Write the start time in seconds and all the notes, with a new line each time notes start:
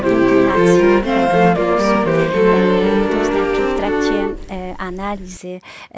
0.00 C3 E4 G4 C5
0.54 F3 F4 A4
0.77 G3 A#4
1.03 A3 C4 C5 F5
1.32 F3 A3
1.54 A#3 F4 D5
1.77 G3 A#4
2.05 E3 G4 C5
2.32 F#3 A3 A4
2.55 D4
2.81 G3 A#4
3.06 A3 F#4
3.31 A#3 G4
3.56 C4
3.83 D4 F#4 A4